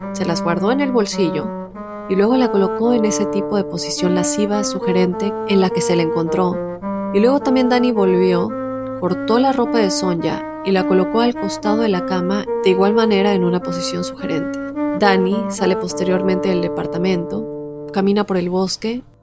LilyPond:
\new Staff \with { instrumentName = "bassoon" } { \time 4/4 \tempo 4 = 106 g2 fis4 gis4 | a4 d2 d'4 | c'8 ais8 a4 ais4 dis8 f8 | g4 a4 ais4 c'4 |
cis'4 d'4 dis'4 d'4 | dis'8 d'8 c'4 ais2 | c'4 cis'4 d'8 ais8 g8 a8 | d1 | }